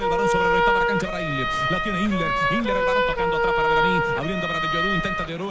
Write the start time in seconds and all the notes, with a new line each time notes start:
0.00 A#4
1.03 D#5
2.10 C#5
2.64 B4
3.16 A#4
4.22 D#5